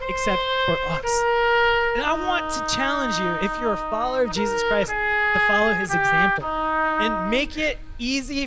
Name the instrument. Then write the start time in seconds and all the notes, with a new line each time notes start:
oboe
0.00 C5
1.03 A#4
2.04 D#4
4.35 A#4
4.88 G#4
5.88 G4
6.40 D#4